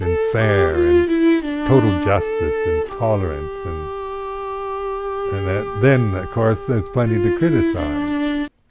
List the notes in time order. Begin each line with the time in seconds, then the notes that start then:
0.01 A4
0.39 G4
0.73 F4
1.07 E4
1.42 D4
2.15 A4
2.88 G4
7.05 F4
7.39 E4
7.77 D4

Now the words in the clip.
and fair and total justice and tolerance and and that then of course there's plenty to criticize.